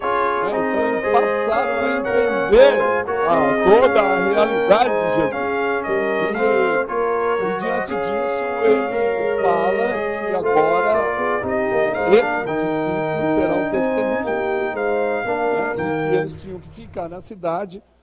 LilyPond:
<<
  \new Staff \with { instrumentName = "trumpet" } { \time 4/4 \tempo 4 = 118 cis''4 dis''2 f''4 | fis''4 gis''4 cis''8 dis''4 f''8~ | f''8 g''4 gis''4 f''4 dis''8~ | dis''8 f''4 cis''4. dis''8 f''8~ |
f''2~ f''8 dis''4.~ | dis''8 f''4 d''4 dis''4 f''8~ | f''8 g''2~ g''8 gis''4 | g''4 f''2 g''4 | }
  \new Staff \with { instrumentName = "horn" } { \time 4/4 gis'4. ais'8 c''4 cis''4~ | cis''4 c''4 ais'8 gis'4.~ | gis'8 ais'4 c''4 gis'4 ais'8~ | ais'8 c''4 ais'4. c''8 cis''8~ |
cis''1~ | cis''8 c''4 ais'8 gis'8 g'4 c''8 | ais'2. c''4 | g'4 c''4 ais'2 | }
  \new Staff \with { instrumentName = "trombone" } { \time 4/4 f'4 dis'4 gis'2 | ais'8 cis'8 dis'8 f'8 fis'8 f'8 dis'8 cis'8~ | cis'4. dis'4 cis'4.~ | cis'8 c'4 f'4 fis'4 gis'8~ |
gis'4. ais'2 gis'8~ | gis'8 f'2 dis'4. | d'8 dis'2.~ dis'8~ | dis'2 d'4 ais4 | }
  \new Staff \with { instrumentName = "tuba" } { \time 4/4 cis'4 c'4 gis4 cis'8 c'8 | ais4 gis4 ais8 c'4 cis'8~ | cis'8 ais4 gis4 cis'4 g8~ | g8 a4 ais4 fis4 cis'8~ |
cis'4 c'8 ais8 gis8 g4 gis8~ | gis8 a4 ais8 b8 c'8 ais8 gis8 | ais8 dis4. dis'8 d'8 c'4 | ais4 gis4 ais4 dis4 | }
>>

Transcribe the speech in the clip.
Né? Então eles passaram a entender a, toda a realidade de Jesus. E, e diante disso, ele fala que agora é, esses discípulos serão testemunhas dele. Né? E que eles tinham que ficar na cidade